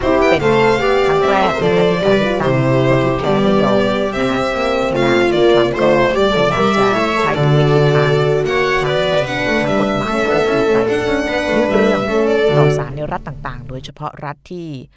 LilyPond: <<
  \new Staff \with { instrumentName = "violin" } { \time 4/4 \tempo 4 = 149 c''8 g''8 f''2 e''4 | d''2 c''2 | d''2~ d''16 e''4.~ e''16~ | e''16 f''4 d''4 c''4 d''8.~ |
d''16 e''2 d''4.~ d''16~ | d''4 fis''4 d''4 fis''4 | e''2. fis''4~ | fis''4 e''4. d''4. | }
  \new Staff \with { instrumentName = "viola" } { \time 4/4 g'4 c''4 d''4. c''8~ | c''4 b'4 g'2~ | g'1~ | g'16 f'2 c''4 d''8.~ |
d''4~ d''16 cis''4 a'4.~ a'16~ | a'4 cis''4 b'2~ | b'4 a'2. | b'2 a'2 | }
  \new Staff \with { instrumentName = "horn" } { \time 4/4 e'4 a'4 g'4. a'16 ais'16 | a'4 g'8 f'8 e'2 | b2~ b16 c'4.~ c'16~ | c'4~ c'16 ais4 f'4 g'8 a'16~ |
a'16 ais'8 g'8 e'8 a'16 g'16 fis'4.~ fis'16~ | fis'2. d'4~ | d'4 cis'8 d'8 e'8 cis'8 d'4~ | d'2 cis'4 fis'4 | }
  \new Staff \with { instrumentName = "double bass" } { \time 4/4 c'8 b8 a4 b4 c'4 | f4 g4 c2 | g2~ g16 c'4 ais8.~ | ais16 a4 ais4 a4 g8 f16~ |
f16 g4 a4 d4.~ d16~ | d4 ais4 b4. a8 | g4 a8 b8 cis'8 a8 d'8 cis'8 | b8 a8 g4 a4 d4 | }
>>